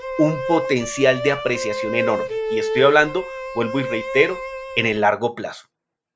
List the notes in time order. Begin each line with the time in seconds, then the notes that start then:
0.00 C5
0.78 D5
1.52 C5
2.29 A4
3.02 C5